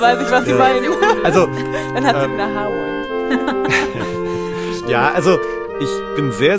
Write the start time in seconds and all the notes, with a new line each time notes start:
0.00 F3 G#4 D5 F5
0.46 G3 G4 B4 D5
0.91 F4
1.34 C3 D#4 G4 C5
2.21 C4
2.65 A#3 D4
3.06 A3 C4 F4
3.51 G3 G4
3.94 F3 F4 A4
4.81 A#3 A#4 D5
5.24 A3
5.68 G3 G4 D#5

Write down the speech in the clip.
weiß ich, was sie sehr, meinen. Also, dann hat sie Ähm, einen Aha-Moment. ja, also ich bin sehr,